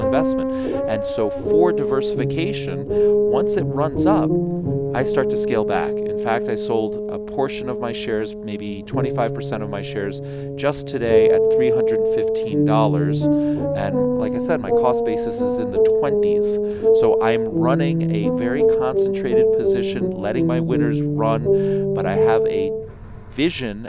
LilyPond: \new Staff \with { instrumentName = "tuba" } { \time 4/4 \tempo 4 = 84 c'4 cis'4 gis4 cis4 | gis4 cis8 dis8 f8 cis8 gis4~ | gis1~ | gis8 cis2. a8~ |
a4. d4 d'8 cis'8 b8~ | b8 ais4 b8 a8 gis4 a8~ | a8 e4 b8 a8 g8 a8 g8 | fis8 e8 d4 g4 a4 | }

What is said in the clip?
investment and so for diversification once it runs up I start to scale back. In fact, I sold a portion of my shares, maybe 25% of my shares, just today at $315. And like I said, my cost basis is in the 20s. So I'm running a very concentrated position, letting my winners run, but I have a vision